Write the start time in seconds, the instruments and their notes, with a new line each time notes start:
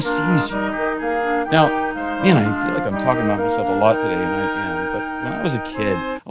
0.00 bassoon A#3, clarinet D4, oboe F4, flute A#4
0.27 bassoon G#3
0.48 bassoon G3, clarinet D#4, oboe A#4, flute D#5
0.71 bassoon D#3, oboe G4
0.98 bassoon A#3, oboe G#4, flute F5
1.23 clarinet D4
1.44 bassoon D#3, clarinet D#4, oboe G4, flute G5
1.93 bassoon G#3, oboe C5, flute F5
2.17 bassoon G3
2.38 bassoon G#3, clarinet D4, oboe F4
2.65 bassoon F3
2.88 bassoon G3, clarinet D#4, oboe G4, flute D#5
3.11 bassoon D#3
3.35 bassoon A#3, oboe A#4, flute F5
3.60 clarinet D4
3.81 bassoon D#3, clarinet D#4, flute G5
5.24 bassoon D#4
5.71 bassoon C4, oboe C5, flute G#5